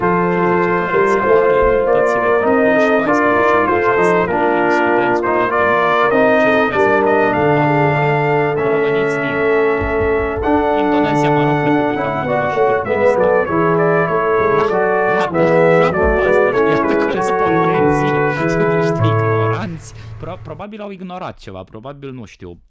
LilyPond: <<
  \new Staff \with { instrumentName = "trumpet" } { \time 4/4 \tempo 4 = 98 c''2. d''4 | dis''4 d''4 c''4 ais'4~ | ais'8 c''8 d''4 dis''4 d''8 dis''8 | f''2 e''2~ |
e''4 fis''2.~ | fis''4 e''8 d''8 cis''8 d''8 cis''4 | d''4 e''4 d''4 cis''8 b'8 | cis''4 b'2 cis''4 | }
  \new Staff \with { instrumentName = "horn" } { \time 4/4 a'4. ais'8 c''4. ais'8~ | ais'8 a'8 ais'4 a'4 f'4~ | f'4 ais'4. a'8 ais'4 | a'8 gis'8 a'2.~ |
a'1 | d''8 cis''8 b'8 a'8 gis'4 a'4~ | a'4 gis'4 fis'4 e'4 | a'2 gis'4 a'4 | }
  \new Staff \with { instrumentName = "trombone" } { \time 4/4 f'1 | dis'4 f'4. dis'8 d'4~ | d'8 dis'8 f'4 dis'4 d'4~ | d'2 cis'2~ |
cis'4 d'2~ d'8 e'8 | fis'4 b4 e'2 | fis'4 b4 a8 b8 cis'4 | fis'2 e'2 | }
  \new Staff \with { instrumentName = "tuba" } { \time 4/4 f4. g8 a4 ais4 | c'4 d'8 dis'8 f'8 f8 ais4~ | ais2 c'4 g4 | d2 a2~ |
a4 d'4 d4 d'8 cis'8 | b8 a8 gis8 fis8 e4 a8 gis8 | fis4 e4 fis8 gis8 a8 gis8 | fis8 e8 d4 e4 a,4 | }
>>